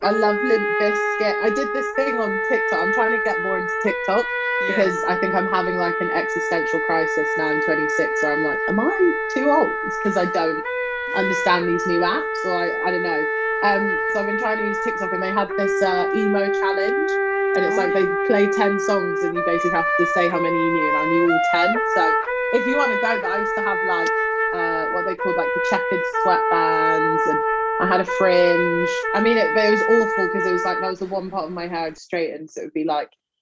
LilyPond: \new Staff \with { instrumentName = "trumpet" } { \time 4/4 \tempo 4 = 62 gis'2 a'2 | b'4 a'2.~ | a'2. b'4 | a'1 |
g'1 | d''4 c''4 f''8 a'8 b'4 | a'2 b'4 a'4~ | a'4 b'4 a'2 | }